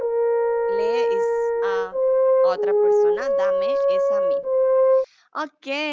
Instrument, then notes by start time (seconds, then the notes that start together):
horn
0.00 A#4
1.92 C5
2.55 G#4
3.16 C#5
4.43 C5